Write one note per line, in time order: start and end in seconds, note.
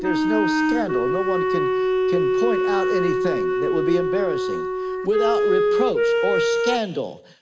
0.00 0.85 D#4
0.85 5.07 F#4
5.09 5.92 G#4
5.92 6.77 A#4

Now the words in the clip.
there's no scandal, no one can, can point out anything that would be embarrassing without reproach or scandal